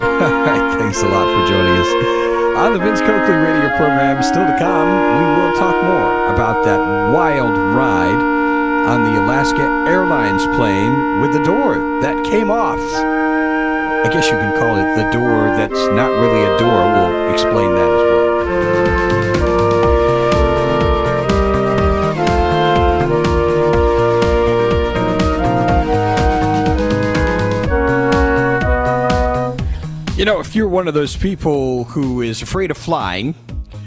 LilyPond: <<
  \new Staff \with { instrumentName = "flute" } { \time 4/4 \tempo 4 = 65 ais'4 c''4 cis''4 dis''4 | f''8 fis''8 gis''4 fis''2 | f''1~ | f''2 g''2~ |
g''4 dis''4 f''8 dis''8 d''4 | c''4 d''2 dis''4 | f''4 d''2 dis''8 f''8 | fis''4 b'4 cis''4 dis''4 | }
  \new Staff \with { instrumentName = "oboe" } { \time 4/4 f'4 c''4. ais'8 gis'4~ | gis'4 ais'2.~ | ais'1~ | ais'1~ |
ais'4 c''2 ais'4 | a'4 ais'2. | c''4 ais'2.~ | ais'4 gis'4 fis'2 | }
  \new Staff \with { instrumentName = "clarinet" } { \time 4/4 cis'4 f'2 dis'4 | cis'8 dis'8 f'2 dis'4 | d'1~ | d'2 dis'2~ |
dis'8 f'8 g'4 f'2~ | f'2. g'4 | f'2. dis'4~ | dis'2 cis'4 b4 | }
  \new Staff \with { instrumentName = "bassoon" } { \time 4/4 ais4 a4 ais4 c'4 | cis'4 d'4 dis'4 dis4 | ais1~ | ais2 dis'4 dis4 |
dis'8 d'8 c'8 ais8 a4 ais4 | f4 ais4 a4 g4 | a4 ais2 fis8 f8 | dis4 gis4 ais4 b4 | }
>>